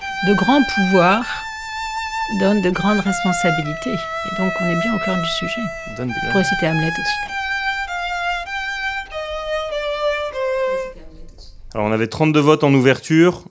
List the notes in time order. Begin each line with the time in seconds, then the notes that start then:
0.00 G5
1.20 A5
2.74 G5
3.05 F5
3.64 E5
6.08 G5
6.67 G#5
7.28 G5
7.87 F5
8.45 G5
9.11 D#5
9.71 D5
10.33 C5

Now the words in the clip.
de grands pouvoirs donnent de grandes responsabilités. Et donc, on est bien au cœur du sujet. Donne des pourrait citer Hamlet aussi. Alors, on avait 32 votes en ouverture.